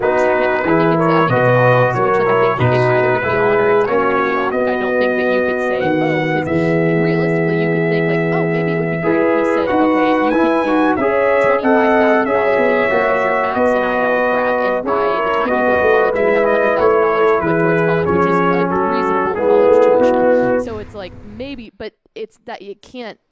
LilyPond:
<<
  \new Staff \with { instrumentName = "trumpet" } { \time 4/4 \tempo 4 = 93 b'4. cis''8 dis''4 cis''4 | b'2 cis''4 dis''4~ | dis''4 fis''4 e''2~ | e''2. fis''4 |
gis''4 e''4 fis''4 e''4~ | e''4 dis''2 cis''4 | dis''4 e''8 dis''8 cis''4 b'4 | cis''4 a'4 gis'4 fis'4 | }
  \new Staff \with { instrumentName = "horn" } { \time 4/4 fis'4 gis'8 ais'8 b'4 ais'4 | fis'4 gis'4 fis'2~ | fis'2 gis'2~ | gis'2 b'2~ |
b'4 cis''4 dis''4 cis''4~ | cis''4 b'2 gis'8 ais'8 | b'2~ b'8 a'8 gis'4~ | gis'4 fis'4 e'2 | }
  \new Staff \with { instrumentName = "trombone" } { \time 4/4 dis'4 e'4 fis'4. e'8 | dis'4 e'4 cis'4 b4~ | b1~ | b2 gis'4 fis'4 |
e'8 fis'8 gis'4 a'4 gis'4 | fis'2. e'4 | fis'4 e'2. | cis'2 b2 | }
  \new Staff \with { instrumentName = "tuba" } { \time 4/4 b4 e4 b,4 fis4 | b,4 gis4 ais4 b4~ | b4 dis4 e2~ | e2 e'4 dis'4 |
e'8 dis'8 cis'4 c'4 cis'8 b8 | ais4 b2 cis'4 | b8 a8 gis4 a4 e4 | f4 fis4 gis8 a8 b4 | }
>>